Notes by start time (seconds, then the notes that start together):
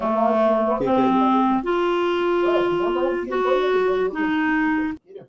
0.00 A3
0.84 C4
1.63 F4
3.28 F#4
4.11 D#4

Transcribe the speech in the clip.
van a dar 100 dólares, qué? ya yo me. Claro, si me van a dar 100 dólares, ya yo me pinto si quieres,